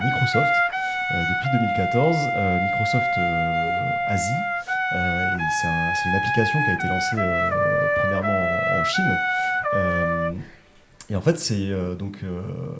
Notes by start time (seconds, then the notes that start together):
0.00 F#5
0.33 F5
0.72 F#5
1.44 F5
4.66 F#5
5.38 G#5
6.78 F#5
7.16 E5
7.50 D5
8.22 E5
8.93 F#5
9.63 D5